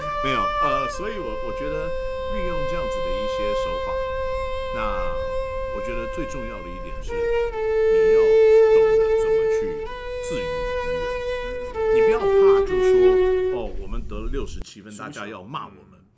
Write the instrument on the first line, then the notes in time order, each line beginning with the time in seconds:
viola
0.00 D5
0.93 C5
7.08 A#4
7.52 A4
9.86 B4
11.74 A4
12.18 G4
12.66 F#4